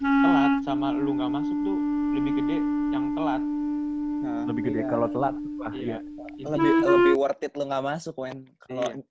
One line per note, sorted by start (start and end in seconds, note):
0.00 0.60 C#4
0.60 6.54 D4
6.56 6.84 E4
6.84 7.15 F4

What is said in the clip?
telat sama lu nggak masuk tuh lebih gede yang telat. Nah, Lebih gede Iya. kalau telat. Wah, Iya. iya. Lebih itu. lebih worth it lu nggak masuk men kalau Iya.